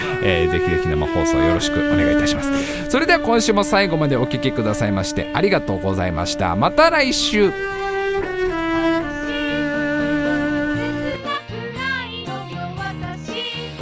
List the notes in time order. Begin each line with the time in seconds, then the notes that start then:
0.00 F#4
1.05 E4
1.60 D4
2.39 C#4
2.65 D4
7.42 G4
8.24 F#4
8.50 E4
9.01 D4